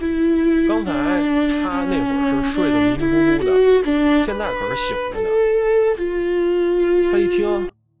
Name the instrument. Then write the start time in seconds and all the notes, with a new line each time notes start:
viola
0.00 E4
0.86 D4
1.70 C#4
2.54 D4
3.00 E4
3.40 F#4
3.85 D4
4.27 B4
5.14 A4
5.97 F4